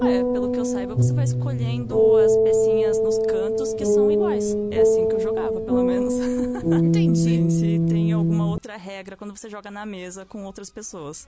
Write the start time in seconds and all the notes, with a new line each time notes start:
0.00 B3
0.95 B2
1.91 A3
3.80 G#3
4.73 A3
5.68 B3
6.62 E3